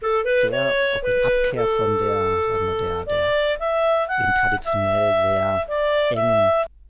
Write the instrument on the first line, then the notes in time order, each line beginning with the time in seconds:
clarinet
0.01 A4
0.24 B4
0.51 C#5
1.03 B4
1.55 A4
3.06 D5
3.59 E5
4.08 F#5
4.64 E5
5.67 D5
6.15 E5